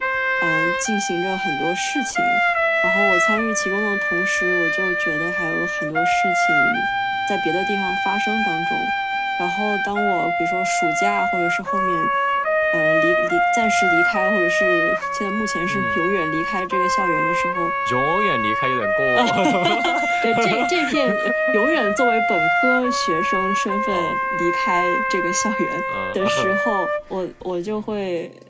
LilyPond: \new Staff \with { instrumentName = "trumpet" } { \time 4/4 \tempo 4 = 71 c''4 g''4. f''8 e''4 | d''2. f''4 | g''2.~ g''8. f''16~ | f''4.~ f''16 cis''4 dis''4 f''16~ |
f''8. dis''4 cis''2 c''16~ | c''8. cis''4. dis''8 f''4~ f''16~ | f''8. dis''4~ dis''16 f''4 cis''4 | c''2. d''4 | }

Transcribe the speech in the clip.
嗯，进行着很多事情。然后我参与其中的同时，我就觉得还有很多事情在别的地方发生当中。然后当我比如说暑假或者是后面，嗯，离离暂时离开，或者是现在目前是永远离开这个校园的时候，永远离开有点过。对，这这片永远作为本科学生身份离开这个校园的 时候，我我就会